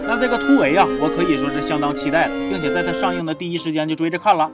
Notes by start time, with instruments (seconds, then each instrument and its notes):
0.00 tuba C#4, viola C#4, clarinet G#4, oboe F5
0.65 tuba G#3, viola C4, oboe D#5
0.97 tuba A#3, viola C#4
1.27 viola D#4
1.34 tuba C4
1.94 viola C#4, tuba C#4, oboe F5
2.28 clarinet A#4
2.58 tuba A3, viola C4, clarinet C5